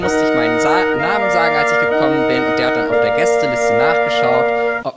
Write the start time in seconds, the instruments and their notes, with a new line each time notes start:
0.00 tuba D#4, trombone A#4, horn D#5, trumpet F#5
0.96 tuba A#3, trumpet F5
1.20 horn D5
1.89 tuba D#4, horn D#5, trumpet F#5
2.88 tuba A#3, horn D5, trumpet F5